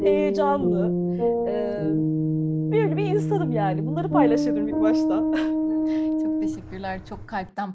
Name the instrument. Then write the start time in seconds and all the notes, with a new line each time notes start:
tuba
0.00 G3
0.60 F3
1.18 A#3
1.77 D#3
4.10 D4
4.71 D#4